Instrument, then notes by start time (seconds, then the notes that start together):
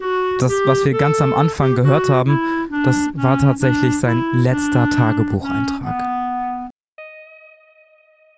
clarinet
0.00 F#4
0.46 G4
0.89 A4
1.58 G4
1.81 F#4
2.24 E4
2.68 D4
3.13 C#4
3.57 D4
4.02 E4
4.48 D4
5.40 C#4
5.81 B3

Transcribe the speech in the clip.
Das, was wir ganz am Anfang gehört haben, das war tatsächlich sein letzter Tagebucheintrag.